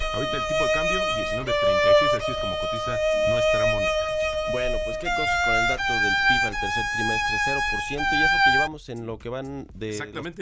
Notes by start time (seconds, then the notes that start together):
0.00 D#5
1.46 D5
2.19 D#5
5.04 F5
5.78 G5
6.52 G#5
7.97 G5